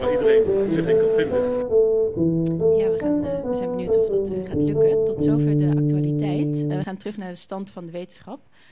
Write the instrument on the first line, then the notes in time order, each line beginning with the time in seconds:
tuba
0.02 B3
0.21 A3
0.46 G3
0.67 E3
0.85 A3
1.30 B3
1.69 A3
2.16 E3
2.59 A3
3.01 D4
3.22 C#4
3.43 B3
3.87 A3
4.09 G3
4.28 F#3
4.53 D3
4.74 A3
5.17 D3